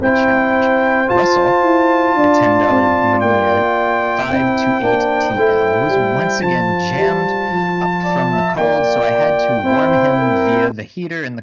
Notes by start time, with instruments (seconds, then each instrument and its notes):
0.00 tuba C4, trombone E4, horn C5, trumpet G5
1.07 trombone F4, tuba F4, trumpet A5
1.62 tuba E4
2.14 tuba D4, horn D5
2.69 tuba C4
3.20 tuba A#3, trumpet G5
4.28 tuba C4, trombone E4, horn C5
4.80 tuba A#3, trombone D4
5.36 tuba A3, trombone E4
5.88 tuba G3
6.41 tuba F3, trombone F4, trumpet A5
6.96 tuba G3
7.49 tuba F3
8.03 horn D5
8.32 horn E5
8.56 tuba A#3, horn D5, trumpet G5
9.62 tuba C4, trombone E4, horn C5
10.18 horn A#4